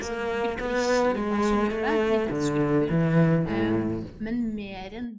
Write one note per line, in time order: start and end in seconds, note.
0.00 0.58 A#3
0.59 1.15 B3
1.15 1.70 G#3
1.70 2.28 A3
2.30 2.87 D3
2.89 3.45 E3
3.45 4.02 A2